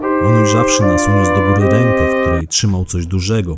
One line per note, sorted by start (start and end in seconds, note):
0.00 0.80 D#4
0.00 0.80 G4
0.00 1.01 C5
0.00 0.80 C5
0.80 1.61 D4
0.80 1.60 F4
0.80 1.60 D5
1.01 1.60 B4
1.60 2.41 C4
1.60 2.40 G4
1.60 2.40 C5
1.60 2.40 D#5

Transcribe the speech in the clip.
On ujrzawszy nas, uniósł do góry rękę, w której trzymał coś dużego.